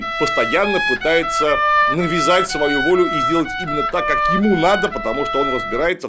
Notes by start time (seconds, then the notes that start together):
0.00 E5
0.62 G#5
1.00 F#5
1.21 E5
1.46 D5
1.99 E5
2.48 F#5
2.94 E5
3.44 F#5
3.66 E5
3.94 D5
4.42 F#5
4.90 E5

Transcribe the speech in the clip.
постоянно пытается навязать свою волю и сделать именно так, как ему надо, потому что он разбирается